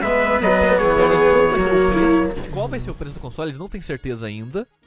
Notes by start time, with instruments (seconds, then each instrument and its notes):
0.00 bassoon G#3, cello B3, viola B4, trumpet E5
0.41 bassoon F#3, trumpet D#5
0.77 bassoon E3, viola G#4, trumpet C#5
1.51 bassoon F#3, viola F#4
1.59 cello A#3
1.92 viola E4